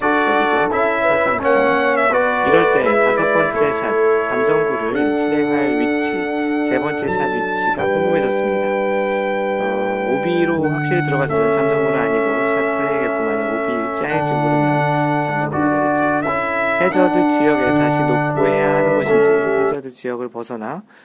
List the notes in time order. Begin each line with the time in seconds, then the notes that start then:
0.00 D4 F#4 A4 D5
0.70 C#4 E4 E5
1.01 B4
1.39 A#3 C#4 C#5 F#5
1.96 E5
2.10 B3 F#4 B4 D5
2.46 A3
2.80 G#3 E4 E5
3.16 D5
3.52 A3 A4 C#5
4.91 D4 F#5
7.06 F#3 A5
7.77 G3 B4 G5
10.55 D3 A4
10.61 F#5
11.28 A3 C#4 E5
14.08 D3 D4 F#5
15.51 D4 F#4 D5
16.22 C#4 E4 E5
16.91 D4 F#5
17.66 D3
18.35 G3 B4 E5
19.06 A3 C#4 A4
19.41 G4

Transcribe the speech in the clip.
격이죠. 설상가상. 이럴 때 다섯 번째 샷, 잠정구를 실행할 위치, 세 번째 샷 위치가 궁금해졌습니다. 어, 오비로 확실히 들어갔으면 잠정구는 아니고 샷 플레이겠고 만약 오비일지 아닐지 모르면 잠정구가 되겠죠. 해저드 지역에 다시 놓고 해야 하는 것인지 해저드 지역을 벗어나